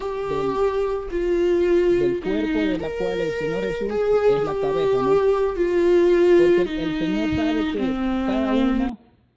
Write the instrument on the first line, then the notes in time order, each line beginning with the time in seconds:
viola
0.00 G4
1.11 F4
2.23 D#4
2.79 A#4
3.89 G#4
4.44 G4
5.56 F4
6.65 D#4
7.77 C4